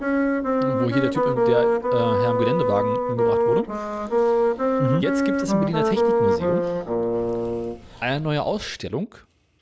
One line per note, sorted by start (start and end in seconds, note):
0.00 0.43 C#4
0.43 0.88 C4
0.90 1.12 C#4
1.14 1.34 B3
1.34 1.80 A#3
1.81 3.16 B3
3.16 3.62 A#3
3.68 4.09 G#3
4.09 4.55 A#3
4.58 5.01 C4
5.01 5.47 C#4
5.47 5.70 G3
5.72 5.94 A3
5.94 6.39 A#3
6.39 6.85 F3
6.85 7.77 A#2